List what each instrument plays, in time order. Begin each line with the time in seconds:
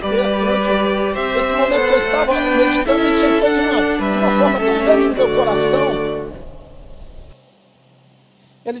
0.00 cello G3, viola G4, violin B4 D5
1.13 cello C4, violin C5 E5
1.70 cello B3, viola A4, violin F#5
2.02 cello A3
2.27 cello B3, viola D4, violin B4 G5
2.85 cello C#4, viola E4, violin A4 E5
3.42 cello D4, viola D4, violin F#5
3.98 cello G3, violin B4 E5
4.56 cello A3, viola C#4, violin A4
4.85 violin G4
5.15 cello D3, viola A3, violin F#4 D5